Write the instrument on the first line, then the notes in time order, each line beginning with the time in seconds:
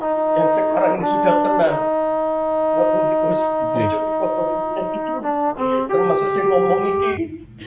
trombone
0.00 D#4
1.01 D4
1.67 D#4
5.22 D4
5.56 C4
5.89 G4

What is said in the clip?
Yang sekarang ini sudah tenang Ngapun Gus, ojo dikotori meneh iki. Termasuk sing ngomong iki,